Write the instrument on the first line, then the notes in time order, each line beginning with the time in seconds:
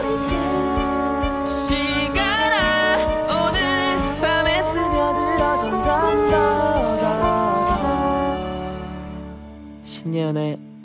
trombone
0.00 C#4
2.36 D#4
3.57 C#4
4.17 D#4
4.76 F4
5.71 F#4
5.99 G#4
6.56 D#4
7.20 F4
7.78 C#4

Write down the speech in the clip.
있게 시간아 오늘 밤에 스며들어 점점 더더더 신예은의